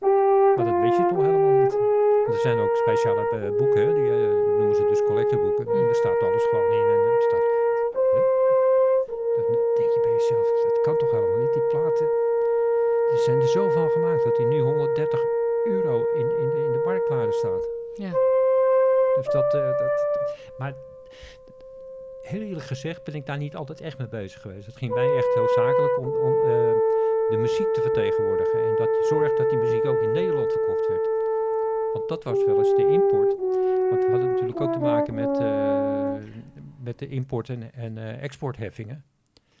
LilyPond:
\new Staff \with { instrumentName = "horn" } { \time 4/4 \tempo 4 = 53 g'8 f'8 g'8 gis'8 ais'4 gis'4~ | gis'4 ais'2 c''4 | ais'1~ | ais'1 |
c''4 d''4 c''2~ | c''2 b'4 a'4~ | a'1~ | a'8 g'4 fis'4 e'16 d'16 cis'4 | }